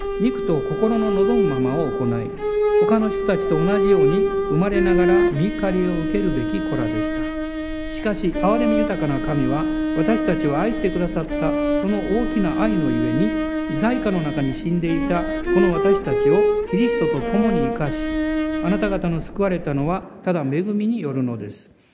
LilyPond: \new Staff \with { instrumentName = "viola" } { \time 4/4 \tempo 4 = 101 g'1 | gis'4 g'2. | f'4 dis'2.~ | dis'2 d'4 dis'4~ |
dis'2. d'4 | dis'1~ | dis'4 cis'8 dis'8 f'8 g'8 gis'4 | ais'4 ais4 dis'2 | }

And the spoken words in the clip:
肉と心の望むままを行い他の人たちと同じように生まれながら見怒りを受けるべき子らでした。しかし憐れみ豊かな神は私たちを愛してくださったその大きな愛のゆえに在家の中に死んでいたこの私たちをキリストと共に生かしあなた方の救われたのはただ恵みによるのです。